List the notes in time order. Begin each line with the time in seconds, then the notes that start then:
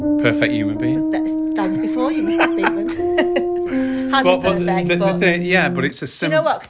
0.00 D4
0.75 D#4
2.22 E4
2.97 F4
3.70 C4
4.44 F3